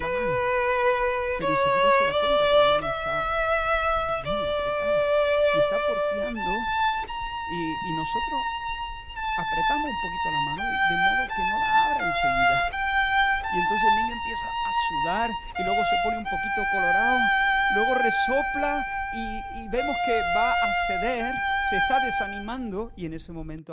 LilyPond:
\new Staff \with { instrumentName = "violin" } { \time 4/4 \tempo 4 = 85 b'2 cis''4 d''4 | e''2 d''2~ | d''4 a''4 ais''2~ | ais''4 a''4 ais''4 g''4 |
a''4 f''4 g''4 a''4 | ais''2 f''4 g''4~ | g''1 | f''2 g''2 | }